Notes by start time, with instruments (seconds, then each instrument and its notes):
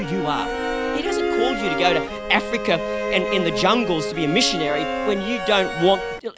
0.00 cello A#3, viola C#4, violin A#4 F#5
0.50 cello C4, viola D#4
1.03 cello C#4, viola F4, violin G#4 F5
1.57 viola G4, violin A#4
2.05 cello G#3, viola G#4, violin C5 D#5
4.13 cello C#4, violin C#5 F5
4.69 cello C4
5.16 cello A#3, viola A#4, violin F#5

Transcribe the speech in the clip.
you are. He doesn't call you to go to Africa and in the jungles to be a missionary when you don't want.